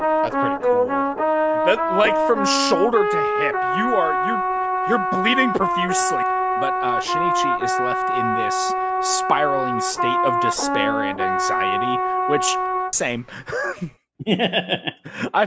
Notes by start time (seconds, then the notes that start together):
0.00 D#4
0.30 C#4
0.60 B3
0.87 C#4
1.18 D#4
1.75 E4
2.06 D#4
2.33 C#4
2.94 G#4
3.52 F#4
5.60 F4
5.88 F#4
7.07 F4
7.60 F#4
9.97 F4
10.60 C#4
11.18 F#4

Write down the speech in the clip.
That's pretty cool. That like from shoulder to hip, you are you're you're bleeding profusely. But uh Shinichi is left in this spiraling state of despair and anxiety, which same. I